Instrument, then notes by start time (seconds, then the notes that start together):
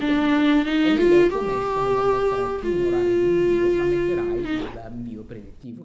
viola
0.00 D4
0.65 D#4
0.97 F4
1.29 G4
2.63 F4
4.44 D#4